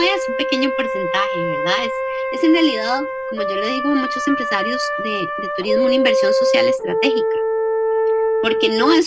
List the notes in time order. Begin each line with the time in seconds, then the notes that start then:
0.00 C5
3.37 D5
5.66 C5
6.80 A4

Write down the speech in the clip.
es un pequeño porcentaje, ¿verdad? Es, es en realidad como yo le digo a muchos empresarios de, turismo, una inversión social estratégica. Porque no es